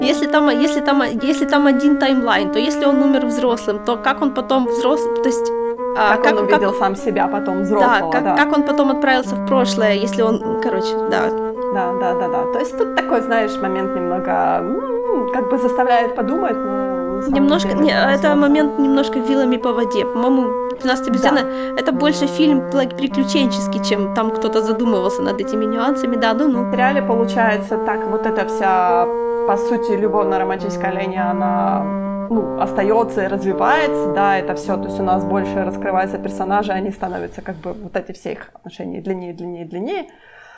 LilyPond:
\new Staff \with { instrumentName = "bassoon" } { \time 4/4 \tempo 4 = 52 d'4 cis'4 d'4 gis4 | ais4 b4 cis'4 d'4 | g4 a4 b4 c'4~ | c'4 b4 c'4 g4 |
a4 b4 c'4 f4 | g4 a8 b8 c'4 g4 | a4 ais4 dis8 f8 g4 | c4 d4 g,2 | }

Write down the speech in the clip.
Если там, если там, если там один таймлайн, то если он умер взрослым, то как он потом взрослый, то есть как, как он увидел как... сам себя потом взрослого, да как, да. как он потом отправился в прошлое, если он, короче, да. Да, да, да, да. То есть тут такой, знаешь, момент немного как бы заставляет подумать, но немножко, деле, не, это момент немножко вилами по воде. По-моему, 12 обезьян да. это больше фильм like, приключенческий, чем там кто-то задумывался над этими нюансами, да, ну ну. В сериале получается так, вот эта вся, по сути, любовно-романтическая линия, она ну, остается и развивается, да, это все, то есть у нас больше раскрываются персонажи, они становятся как бы вот эти все их отношения длиннее, длиннее, длиннее